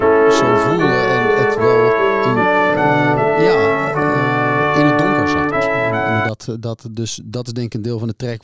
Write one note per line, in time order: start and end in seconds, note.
0.00 0.37 A3
0.00 0.77 C#4
0.00 0.79 E4
0.00 0.78 A4
0.38 0.77 G#3
0.78 1.19 F#3
0.78 1.57 F#4
0.78 6.29 A4
0.78 1.57 D5
1.19 1.59 G#3
1.57 1.97 A3
1.57 2.35 E4
1.57 2.35 C#5
1.97 2.35 G3
2.35 2.74 F#3
2.35 3.53 D4
2.35 2.75 D5
2.75 3.15 D3
2.75 3.15 F#5
3.16 3.94 A3
3.16 3.95 E5
3.53 3.92 C#4
3.93 4.73 D3
3.93 5.51 F#4
3.93 5.51 D5
4.74 5.53 D4
5.51 6.29 C#4
5.51 6.29 E4
5.51 5.91 E5
5.92 6.29 F#5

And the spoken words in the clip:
zo voelde en het wel eh, ja, eh, in het donker zat. Of zo. En, en me dat, dat, dus, dat is denk ik een deel van de track